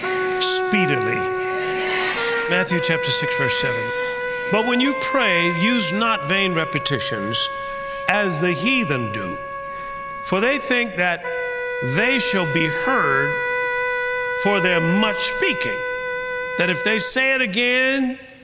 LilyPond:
\new Staff \with { instrumentName = "trumpet" } { \time 4/4 \tempo 4 = 112 fis'1 | ais'4 b'2.~ | b'4 c''2~ c''16 cis''8.~ | cis''1~ |
cis''1~ | cis''4 b'2.~ | b'1~ | b'1 | }